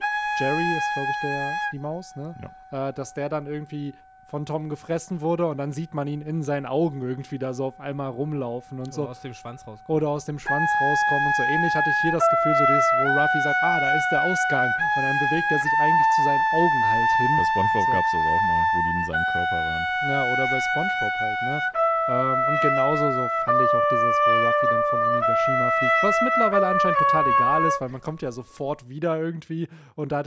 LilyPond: \new Staff \with { instrumentName = "trumpet" } { \time 4/4 \tempo 4 = 69 gis''2 fis''2~ | fis''1~ | fis''1 | gis''2 e''4 fis''4~ |
fis''4 gis''4 a''2~ | a''2 fis''2~ | fis''4 e''2 d''4~ | d''4 e''4. d''8 cis''4 | }